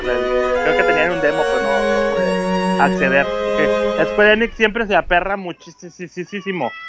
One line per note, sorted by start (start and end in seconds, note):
0.00 1.09 B3
0.00 0.54 F#4
0.00 1.08 B4
0.00 0.54 D#5
0.54 1.08 G#4
0.54 1.08 F5
1.08 1.60 A#3
1.08 3.21 A#4
1.08 3.22 C#5
1.08 2.15 F#5
1.60 2.13 G#3
2.15 3.23 F#3
2.15 2.96 A#5
2.97 4.31 D#5
3.21 4.30 G#3
3.21 4.29 G#4
3.21 4.29 C5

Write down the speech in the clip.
del- creo que tenían un demo, pero no, no pude acceder. Porque Square Enix siempre se aperra muchísimo,